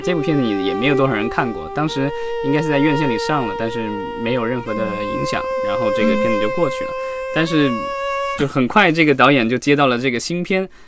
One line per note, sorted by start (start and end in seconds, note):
0.00 1.86 G4
1.86 4.65 A#4
4.65 7.46 C5
7.46 8.39 C#5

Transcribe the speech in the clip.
这部片子也也没有多少人看过，当时应该是在院线里上了，但是没有任何的影响，然后这个嗯片子就过去了。但是就很快，这个导演就接到了这个新片，